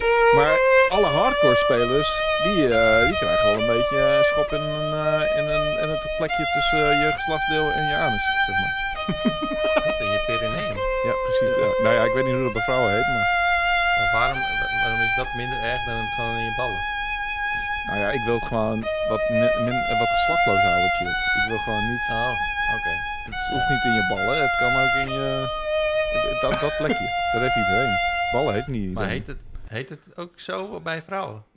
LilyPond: \new Staff \with { instrumentName = "violin" } { \time 4/4 \tempo 4 = 67 ais'8 c''8 d''4 dis''4 f''8 dis''8 | d''4 dis''2 f''4 | g''2 dis''2 | c''2 f''2 |
g''4 gis''2.~ | gis''4 dis''4 f''4. fis''8 | gis''2 fis''4 f''4 | dis''2 f''2 | }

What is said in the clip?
Maar alle hardcore spelers, die, eh, die krijgen wel een beetje een schop in, een, eh, in, een, in het plekje tussen eh, je geslachtsdeel en je anus, zeg maar. Wat in je perineum? Ja, precies. Ja. Ja. Nou ja, ik weet niet hoe dat bij vrouwen heet, maar... Of waarom, wa- waarom is dat minder erg dan het gewoon in je ballen? Nou ja, ik wil het gewoon wat, min, min- wat geslachtloos houden, shit. Ik wil gewoon niet... Oh, oké. Het is- Ja. hoeft niet in je ballen. Het kan ook in je... Dat, dat plekje. dat heeft iedereen. Ballen heeft niet iedereen. Maar heet het, heet het ook zo bij vrouwen?